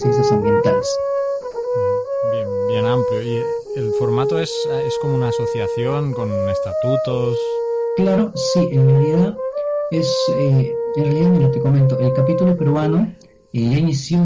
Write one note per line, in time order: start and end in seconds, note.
0.01 0.41 G#4
0.41 0.60 A#4
0.60 0.81 B4
0.81 1.41 C#5
1.42 1.52 B4
1.54 1.63 A#4
1.63 2.04 B4
2.04 2.45 C#5
2.45 3.23 B4
3.23 3.63 A#4
3.65 4.45 G#4
4.45 6.08 A#4
6.09 6.27 B4
6.27 6.68 C#5
6.68 7.08 D#5
7.08 8.30 A#4
8.32 8.70 C5
8.70 9.31 A#4
9.34 9.52 C5
9.52 9.92 D5
9.92 10.52 C5
10.52 11.74 A#4
11.77 12.58 C5
12.58 12.78 A#4
12.78 12.99 G#4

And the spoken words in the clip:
ciencias ambientales. Bien, bien amplio. ¿Y el formato es, es como una asociación con estatutos? Claro, sí, en realidad es, eh, en realidad, mira, te comento, el capítulo peruano eh, ya inició